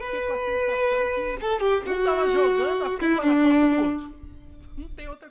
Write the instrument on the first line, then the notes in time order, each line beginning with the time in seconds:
violin
0.00 B4
1.40 A4
1.60 G4
1.86 F#4
3.00 E4
3.21 D4